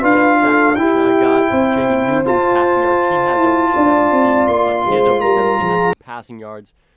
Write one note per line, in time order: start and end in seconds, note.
0.00 0.76 D4
0.00 0.74 F4
0.00 0.37 B4
0.00 0.75 F5
0.41 0.78 A4
0.75 1.50 E4
0.75 2.24 E4
0.75 1.50 G4
0.75 2.23 G5
1.50 2.25 C4
1.50 3.72 C5
2.24 5.93 F4
2.24 3.36 F4
2.24 4.47 A5
3.36 3.73 E4
3.74 4.11 D4
3.74 4.85 D5
4.11 4.47 C4
4.47 4.84 A#3
4.47 5.20 C6
4.86 5.22 G#3
4.86 5.20 C5
5.20 5.59 G3
5.20 5.57 A#4
5.20 5.93 A#5
5.60 5.93 F3
5.60 5.93 G#4